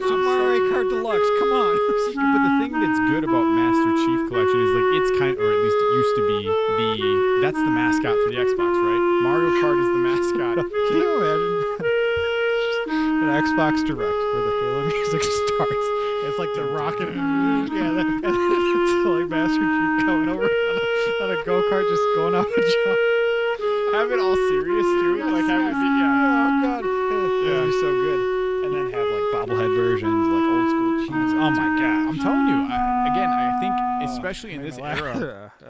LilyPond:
\new Staff \with { instrumentName = "clarinet" } { \time 4/4 \tempo 4 = 56 fis'4 gis'4 cis'8 dis'8 e'4 | fis'4 gis'4 a'8 fis'8 dis'8 gis'16 fis'16 | f'2 gis'4 ais'4 | dis'4 gis'2. |
cis'8 dis'8 f'4 dis'4 ais'4 | gis'4 ais'4 gis'8 fis'8 f'8 dis'8 | cis'4 fis'2 gis'8 fis'8 | e'4 dis'4 cis'8 b4. | }